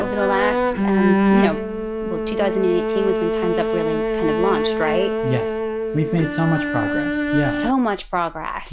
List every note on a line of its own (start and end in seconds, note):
0.00 0.75 B3
0.76 1.49 G3
1.49 6.18 A3
6.20 7.70 D4